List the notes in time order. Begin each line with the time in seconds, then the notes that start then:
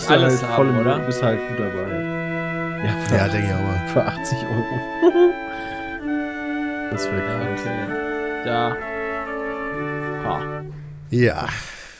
0.00 A#3 F#4 C#5 F#5
0.93 B3 B4 D#5
1.86 E3 E4 E5
2.77 G#5
3.26 G5
4.16 C#4 A4 A5
5.08 G5
5.98 D4
6.06 F#5
6.93 G3 B4 E5
7.41 F#5
7.65 G5
7.87 A3 A4 F#5
8.79 C#4 E5
9.26 D5
9.71 D3 F#4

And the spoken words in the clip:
bist du, halt alles voll haben, im, oder? bist du halt gut dabei. Ja, für, Ja, 80, denke ich aber. für 80 Euro. das wäre krass. Ja, okay. Da. Ha. Ja.